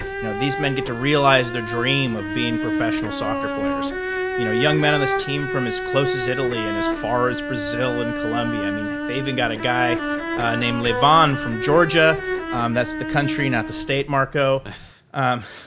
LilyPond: \new Staff \with { instrumentName = "cello" } { \time 4/4 \tempo 4 = 138 g'2 f'2~ | f'4 dis'2 cis'4~ | cis'4 fis'2 g'4 | fis'2. e'4 |
d'1~ | d'2 e'4 d'8 e'8 | d'8 cis'8 b8 cis'8 d'8 fis'8 g'4 | fis'8 e'8 dis'2. | }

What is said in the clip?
You know, these men get to realize their dream of being professional soccer players. You know, young men on this team from as close as Italy and as far as Brazil and Colombia. I mean, they even got a guy uh, named Levan from Georgia. Um, that's the country, not the state, Marco. Um,